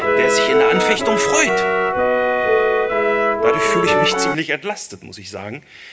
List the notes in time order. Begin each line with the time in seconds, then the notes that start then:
0.00 G#3 E4 B4 E5
0.48 A3 A4 F#5
0.70 B3 D#4
0.98 C#4 E4 G#4 E5
1.44 F#3 F#4 A#4
1.92 B3 B4 D#5
2.45 A3
2.88 G#3 E4 E5
3.38 A3 A4 C#5
3.64 G#3
3.85 F#3 D4 D5
4.13 C#4 F#5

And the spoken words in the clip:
der sich in der Anfechtung freut. Dadurch fühle ich mich ziemlich entlastet, muss ich sagen.